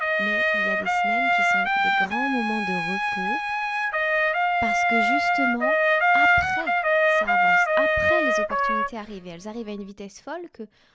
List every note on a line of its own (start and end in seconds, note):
0.00 0.83 D#5
0.85 1.65 F5
1.65 2.07 G5
2.10 3.92 G#5
3.92 4.34 D#5
4.34 5.58 F5
5.60 6.00 D#5
6.00 6.42 F5
6.42 6.62 F#5
6.66 6.83 F5
6.83 7.24 D#5
7.26 7.66 F5
7.66 8.49 D#5
8.49 8.91 C#5